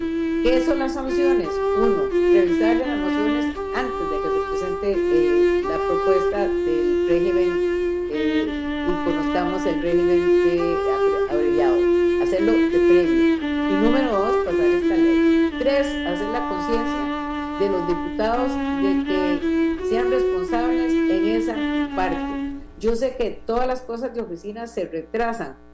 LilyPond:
\new Staff \with { instrumentName = "viola" } { \time 4/4 \tempo 4 = 85 e'4. f'8 g'4 f'8 e'8 | d'4 g'2 f'4 | g'4 f'2~ f'8 dis'8 | d'2 f'4 g'4 |
f'4. e'8 f'8 e'8 d'4 | g'8 f'8 e'4 d'2~ | d'2 cis'4 d'8 e'8 | fis'4 e'4. d'8 cis'4 | }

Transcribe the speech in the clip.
¿Qué son las soluciones? Uno, revisar las mociones antes de que se presente eh, la propuesta del régimen eh, y conozcamos el régimen de abreviado. Hacerlo de previo. Y número dos, pasar esta ley. Tres, hacer la conciencia de los diputados de que sean responsables en esa parte. Yo sé que todas las cosas de oficina se retrasan,